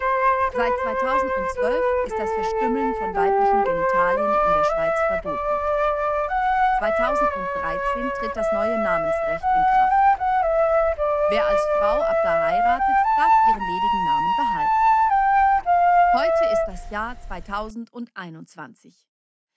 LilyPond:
\new Staff \with { instrumentName = "flute" } { \time 4/4 \tempo 4 = 115 c''4 b'8 c''4. b'4 | a'2 g'4 c''4 | d''4 e''4 d''2 | fis''4 e''8 d''8 cis''2 |
e''2 fis''4 g''8 fis''8 | e''4 d''2 e''4 | f''8 g''8 a''4 ais''2 | a''4 g''4 f''4 e''4 | }